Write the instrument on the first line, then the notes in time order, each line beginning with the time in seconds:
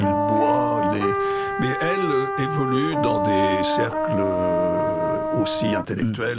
trombone
0.00 D4
1.00 G4
2.92 D4
3.91 D#4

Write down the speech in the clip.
il boit, il est. Mais elle euh, évolue dans des cercles euh, aussi intellectuels.